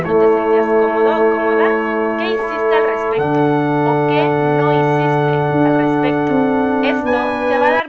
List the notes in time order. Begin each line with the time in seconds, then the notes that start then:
0.00 A3 E4 C#5
0.06 A3
2.37 E4 A4
3.17 D3 D4 F#5
5.51 D4
6.28 C4
7.03 B3 B4 G#5